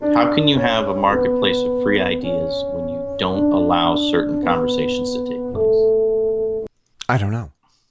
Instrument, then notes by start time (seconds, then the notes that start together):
tuba
0.01 D4
0.55 C#4
1.12 B3
2.22 C#4
3.34 D4
4.42 B3
5.54 A3